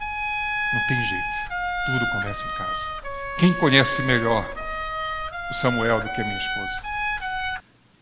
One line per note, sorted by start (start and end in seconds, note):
0.00 1.49 G#5
1.49 2.25 F5
2.25 3.01 D#5
3.03 4.55 C#5
4.55 5.31 D#5
5.31 6.04 F5
6.04 6.80 F#5
6.83 7.20 G#5
7.20 7.58 F#5